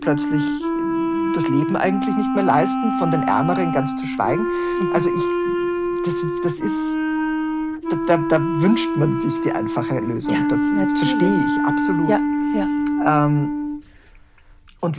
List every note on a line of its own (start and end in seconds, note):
0.00 0.59 D4
0.59 1.79 E4
1.82 4.22 C4
4.23 6.57 F4
6.57 7.77 D#4
7.82 10.21 E4
10.21 13.81 D4